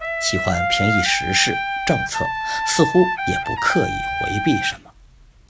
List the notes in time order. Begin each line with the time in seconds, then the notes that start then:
0.00 E5
0.53 F5
1.04 G5
2.13 A5
3.17 G5
3.44 A5
3.57 A#5
3.69 G5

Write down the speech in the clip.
喜欢评议时事政策，似乎也不刻意回避什么。